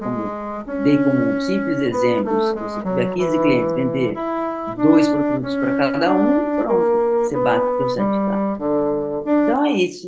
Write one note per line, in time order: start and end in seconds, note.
0.00 0.64 G#3
0.66 1.91 C#4
1.91 2.23 B3
2.24 2.54 A3
2.54 2.83 G#3
2.83 3.15 F#3
3.17 4.13 E3
4.14 4.76 E4
4.76 5.40 D4
5.41 6.04 C#4
6.04 6.66 D4
6.66 7.30 A#3
7.32 7.96 B3
7.96 8.58 G3
8.58 9.21 D3
9.24 9.56 D4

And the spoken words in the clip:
como dei como um simples exemplo, se você tiver 15 clientes, vender dois produtos para cada um, pronto, você bate o seu 7K. Então é isso.